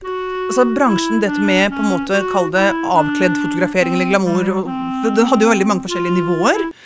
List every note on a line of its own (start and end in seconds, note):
0.02 0.85 F#4
0.85 1.25 E4
1.25 1.66 D4
1.67 2.09 C#4
2.10 2.52 F#4
2.53 2.92 E4
2.92 3.76 D4
3.78 4.20 C4
4.21 4.62 G3
4.63 5.86 C4
5.86 6.49 F4
6.50 6.71 E4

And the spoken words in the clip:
altså, bransjen, dette med på en måte, kall det avkledd fotografering eller glamour Den hadde jo veldig mange forskjellige nivåer.